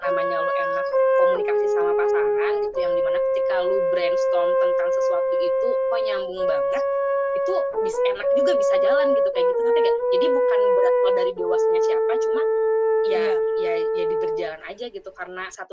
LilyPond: \new Staff \with { instrumentName = "horn" } { \time 4/4 \tempo 4 = 132 cis''2 c''4 gis'4~ | gis'2 c''2~ | c''1~ | c''2 cis''2~ |
cis''4 a'8 b'8 cis''2~ | cis''8 b'8 ais'4 b'2~ | b'4 a'2.~ | a'1 | }